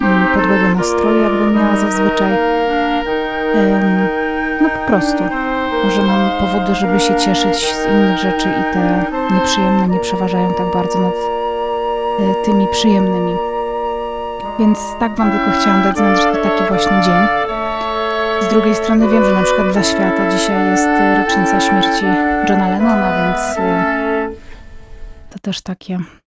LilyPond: <<
  \new Staff \with { instrumentName = "flute" } { \time 4/4 \tempo 4 = 79 c''4 d''4 dis''4 f''4 | g''1 | f''2 g''2 | a''4 ais''2.~ |
ais''1 | g''4 f''8 e''8 f''4 e''4~ | e''4 d''4 e''4 fis''4 | g''4 fis''4 e''2 | }
  \new Staff \with { instrumentName = "oboe" } { \time 4/4 g'8 a'8 ais'2.~ | ais'2. c''4~ | c''4 ais'2. | c''4 d''2.~ |
d''1 | e''4 d''8 cis''8 d''4 cis''4~ | cis''4 b'4 a'2~ | a'2 b'4 a'4 | }
  \new Staff \with { instrumentName = "clarinet" } { \time 4/4 dis'4 f'4 dis'4. d'8 | dis'1~ | dis'4 d'4 dis'2~ | dis'4 f'2.~ |
f'1 | e'4 a'2.~ | a'4 fis'4 e'4 d'4 | e'4 d'4 b4 cis'4 | }
  \new Staff \with { instrumentName = "bassoon" } { \time 4/4 c'4 ais8 gis8 g8 dis8 ais4 | dis2 dis'8 d'8 c'8 ais8 | gis4 ais4 dis4 dis'8 d'8 | c'4 ais2.~ |
ais2. gis4 | cis'4 d'4 d4 a4~ | a4 b4 cis'4 d'4 | cis'4 d'4 gis4 a4 | }
>>